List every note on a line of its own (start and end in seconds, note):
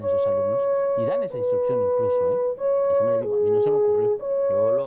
0.00 1.29 C#5
1.30 2.57 B4
2.57 3.21 C#5
3.21 4.18 G#4
4.19 4.84 C#5